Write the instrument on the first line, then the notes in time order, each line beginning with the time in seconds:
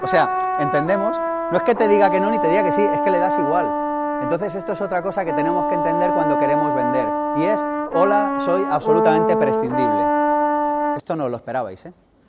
trombone
0.00 F#4
0.85 E4
1.78 D4
4.38 E4
5.26 D4
7.92 C#4
8.81 A3
9.70 D4